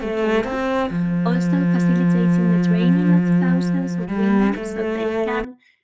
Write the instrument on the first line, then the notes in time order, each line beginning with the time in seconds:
cello
0.00 A3
0.44 C4
0.90 F3
4.08 G3
4.55 A3